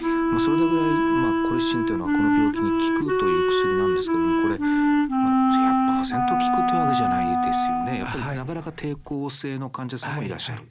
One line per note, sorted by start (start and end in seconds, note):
0.00 2.03 E4
2.03 2.52 D4
2.52 3.03 E4
3.05 4.04 F#4
4.04 4.54 E4
4.57 5.07 D4
5.07 6.07 C4
6.07 8.11 B3